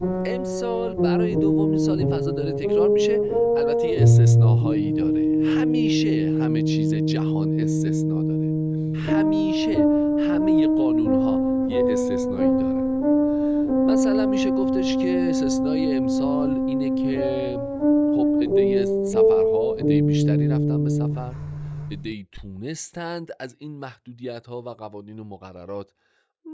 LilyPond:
\new Staff \with { instrumentName = "tuba" } { \time 4/4 \tempo 4 = 91 fis4. f8 dis4 cis4 | gis4 ais4 ais,4 dis4~ | dis1~ | dis4.~ dis16 dis'4 d'4 dis'16~ |
dis'8. c'4 b4 c'4 d'16~ | d'8. c'2.~ c'16~ | c'2 cis'4 d'4 | g4 a4 d2 | }